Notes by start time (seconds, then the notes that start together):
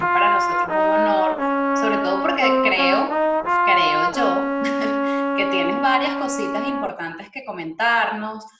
0.00 F4
0.69 D#4
1.37 C#4
2.39 C4
2.76 C#4
3.09 D#4
3.45 F4
4.13 C#4